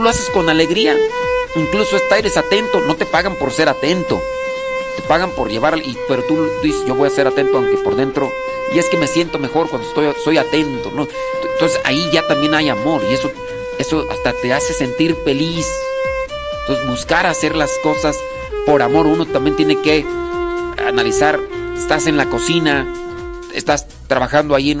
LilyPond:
\new Staff \with { instrumentName = "violin" } { \time 4/4 \tempo 4 = 81 b'4 a'8 b'8 c''4 b'4 | c''1 | b'4 g'2 c''4~ | c''8 ais'2~ ais'8 c''4 |
d''4 c''4 b'2~ | b'4 c''4 d''4 c''4~ | c''4 gis'4 g'4 f'4 | g'4 f'2. | }